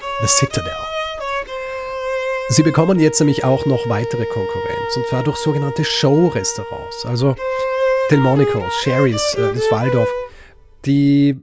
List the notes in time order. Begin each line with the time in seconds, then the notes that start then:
0.00 C#5
0.50 D#5
1.20 C#5
1.46 C5
2.93 A#4
7.37 C5
8.11 A#4
8.35 G#4
8.60 A#4
8.84 C5
9.12 D5
9.34 G4
9.56 A4
9.80 B4